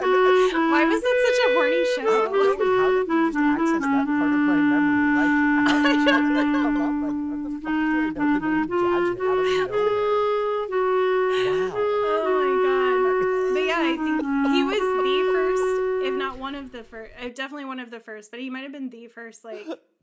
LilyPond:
\new Staff \with { instrumentName = "clarinet" } { \time 4/4 \tempo 4 = 118 fis'4 e'4 b'2 | a'8 g'8 fis'4 e'8 d'8 e'8 cis'8 | d'1~ | d'2. dis'4 |
d'8 dis'8 f'4 fis'4 gis'4~ | gis'4 fis'2 gis'4 | fis'2. e'8 dis'8 | cis'4 fis'2. | }